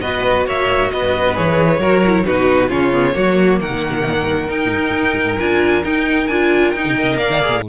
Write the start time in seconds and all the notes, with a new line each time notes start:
0.00 B3 F#4 B4 D#5
0.46 A#3 C#5 E5
0.91 B3 B4 D#5
1.34 E3 G#4 C#5
1.79 F#3 F#4 A#4
2.05 E4
2.25 B2 D#4 F#4 B4
2.68 C#3 C#4 F4 C#5
2.92 B3
3.13 F#3 A#3 F#4
3.60 D#3 A#4 F#5
4.47 D#4 G5
5.38 D4 F4 G#5
5.83 D#4 G5
6.27 D4 F4 G#5
6.70 D#4 G5
6.96 A#4 D#5
7.15 A#3 D5 F5
7.41 G#4